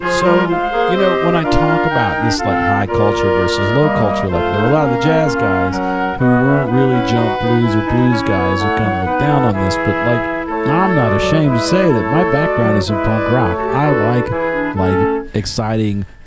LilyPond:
<<
  \new Staff \with { instrumentName = "flute" } { \time 4/4 \tempo 4 = 126 c''4 f''4 dis''4 f''4 | g''4 f''4 d''2 | dis''4 f''2. | fis''4 dis''8 e''8 fis''2 |
gis''2 fis''2 | e''2 cis''4 d''4 | e''8 d''8 cis''4 d''4 e''8 d''8 | cis''4 b'2 a'4 | }
  \new Staff \with { instrumentName = "oboe" } { \time 4/4 gis'8 ais'8 c''2 ais'4~ | ais'4 a'4 ais'2~ | ais'4 c''4 ais'4 f'4 | ais'4 fis'4 b'2~ |
b'4 cis''2 b'8 a'8 | gis'2 a'2 | b'4 a'2 b'4~ | b'8 a'4. gis'4 a'4 | }
  \new Staff \with { instrumentName = "clarinet" } { \time 4/4 f'4. gis'8 g'4 f'4 | dis'8 d'8 c'4 f'2 | ais4 f'8 dis'8 cis'8 c'8 cis'4~ | cis'4 b8 cis'8 dis'8 e'8 fis'8 dis'8 |
e'2. dis'4 | e'2. fis'4 | e'2 fis'4 e'4~ | e'8 fis'16 g'16 fis'4 e'8 d'8 cis'4 | }
  \new Staff \with { instrumentName = "bassoon" } { \time 4/4 f8 g8 gis8 ais8 c'4 d'4 | dis'4 f'4 ais4. gis8 | g4 a4 ais2 | fis4 b4. cis'8 dis'8 b8 |
e'8 dis'8 cis'8 b8 a8 fis8 b4 | e2 a4 gis8 fis8 | gis4 a4 gis8 fis8 gis4 | a4 d4 e4 a4 | }
>>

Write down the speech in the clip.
So, you know, when I talk about this like high culture versus low culture, like there were a lot of the jazz guys who weren't really jump blues or blues guys who kind of looked down on this, but like I'm not ashamed to say that my background is in punk rock. I like like exciting